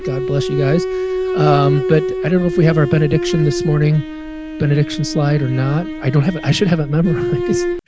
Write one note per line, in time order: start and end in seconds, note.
0.00 2.34 F#4
2.34 3.90 F4
3.92 7.03 D#4
7.03 7.79 F4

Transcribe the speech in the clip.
God bless you guys. Um, but I don't know if we have our benediction this morning, benediction slide or not. I don't have it. I should have it memorized.